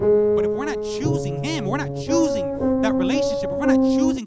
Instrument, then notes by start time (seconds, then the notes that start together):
tuba
0.00 G#3
1.04 C#3
2.07 C#4
2.60 C4
3.12 C#4
3.62 C4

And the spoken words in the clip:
But if we're not choosing Him, we're not choosing that relationship, if we're not choosing